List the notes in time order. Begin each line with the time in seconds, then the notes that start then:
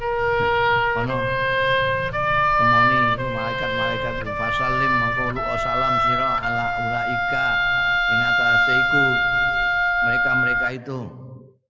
0.00 A#4
1.08 C5
2.12 D5
3.17 C5
4.25 D5
5.35 E5
6.41 F5